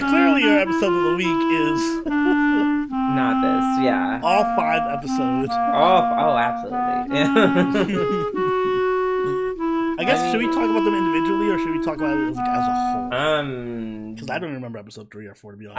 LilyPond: \new Staff \with { instrumentName = "clarinet" } { \time 4/4 \tempo 4 = 146 cis'4 d'8 e'8 f'4 e'4~ | e'4 d'2 c'4~ | c'2~ c'16 ais4.~ ais16~ | ais16 c'4 ais2~ ais8.~ |
ais16 b4 cis'2 gis'8.~ | gis'16 fis'2. e'8.~ | e'16 b4 e'2~ e'8.~ | e'4 dis'4 b2 | }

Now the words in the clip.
clearly your episode of the week is Not this. Yeah. all five episodes. Oh, oh, absolutely. Yeah. I guess should we talk about them individually or should we talk about it as like as a whole? um, Because I don't remember episode three or four to be honest.